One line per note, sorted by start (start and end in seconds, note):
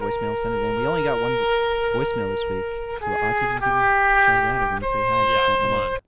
0.00 3.00 A#4
3.01 3.61 G#4
3.61 4.81 G4
4.81 5.99 C5